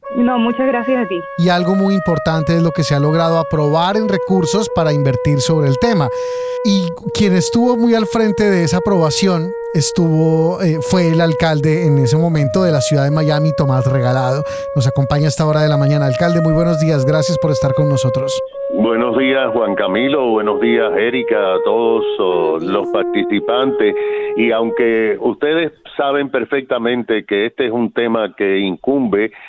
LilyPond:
\new Staff \with { instrumentName = "horn" } { \time 4/4 \tempo 4 = 77 cis''2 dis''4 cis''4~ | cis''4 b'8 ais'8 b'2~ | b'4 ais'2.~ | ais'4.~ ais'16 b'4 ais'4 dis''16~ |
dis''8. cis''2. dis''16~ | dis''4.~ dis''16 c''2 cis''16~ | cis''2 gis'4 ais'4 | gis'8 fis'8 f'4 gis'4. ais'8 | }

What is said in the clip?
No, muchas gracias a ti. Y algo muy importante es lo que se ha logrado aprobar en recursos para invertir sobre el tema. Y quien estuvo muy al frente de esa aprobación estuvo, eh, fue el alcalde en ese momento de la ciudad de Miami, Tomás Regalado. Nos acompaña a esta hora de la mañana. Alcalde, muy buenos días. Gracias por estar con nosotros. Buenos días, Juan Camilo. Buenos días, Erika, a todos los participantes. Y aunque ustedes saben perfectamente que este es un tema que incumbe